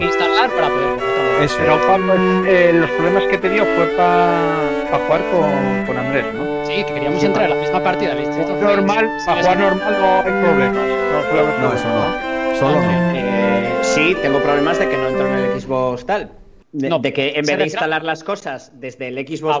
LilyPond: <<
  \new Staff \with { instrumentName = "trumpet" } { \time 4/4 \tempo 4 = 123 e''4 d''4 e''4 d''4 | cis''4 d''2 e''4 | fis''2. e''4~ | e''4 fis''2.~ |
fis''2~ fis''16 a''4.~ a''16 | g''4 f''4 e''4 f''4 | g''2 a''4 g''8 f''8~ | f''4 d''4 dis''4 d''4 | }
  \new Staff \with { instrumentName = "violin" } { \time 4/4 b'2 cis''4 b'4 | ais'4 b'2 a'4~ | a'2 b'2 | a'1~ |
a'2. d''4~ | d''4 b'4 c''2 | d''4 c''2 b'4 | c''4 d''4. c''4 b'8 | }
  \new Staff \with { instrumentName = "horn" } { \time 4/4 g'4 fis'4 g'4 fis'4~ | fis'2 g'4 e'4 | d'1 | cis'4 d'2.~ |
d'2. f'4 | d'4 g'2 a'4 | d'4 e'4 f'8 e'8 d'4 | c'4 g'2. | }
  \new Staff \with { instrumentName = "cello" } { \time 4/4 e'4 b4 ais4 b4 | fis4 b2 cis'4 | d'4. cis'8 b8 a8 g4 | a4 d2.~ |
d2. d'4 | b4 g4 c'8 b8 a4 | b4 c'4 f4 g4 | a4 b4 c'4 g4 | }
>>